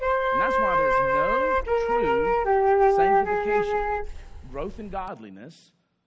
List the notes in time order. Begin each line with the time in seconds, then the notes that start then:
0.00 C5
1.66 A#4
2.45 G4
3.24 G#4